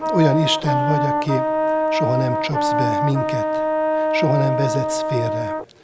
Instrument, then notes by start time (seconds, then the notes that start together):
trombone
0.00 D#4
0.64 D4
1.26 D#4
2.53 D4
3.13 D#4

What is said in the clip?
olyan Isten vagy, aki soha nem csapsz be minket, soha nem vezetsz félre,